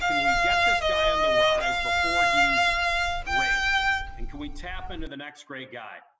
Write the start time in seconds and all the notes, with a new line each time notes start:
0.00 F5
0.81 D#5
1.60 F5
3.26 G5